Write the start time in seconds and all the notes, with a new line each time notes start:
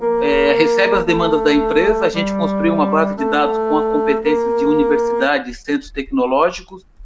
0.00 A#3
1.06 A3
2.13 G3
3.16 A3
4.23 A#3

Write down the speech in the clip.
é, recebe as demandas da empresa, a gente construiu uma base de dados com a competências de universidades, centros tecnológicos,